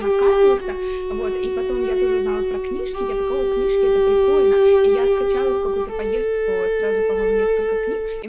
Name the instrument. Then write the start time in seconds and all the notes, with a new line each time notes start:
viola
0.00 G4
0.59 F#4
2.94 G4
5.88 A4